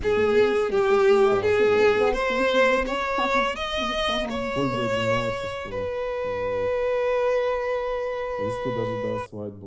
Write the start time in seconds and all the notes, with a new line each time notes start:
0.02 G#4
0.71 G4
1.42 G#4
2.13 C5
2.86 C#5
3.55 D#5
4.29 C#5
5.71 B4